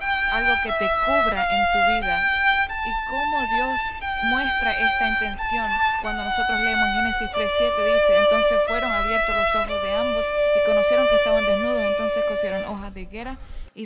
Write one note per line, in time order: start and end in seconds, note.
0.00 0.67 G5
0.68 1.34 E5
1.36 2.01 F5
2.01 2.68 G5
2.68 4.00 A5
4.00 5.34 G5
5.38 6.04 A5
6.04 7.33 F#5
7.33 8.67 D5
8.67 9.67 E5
9.68 12.68 D5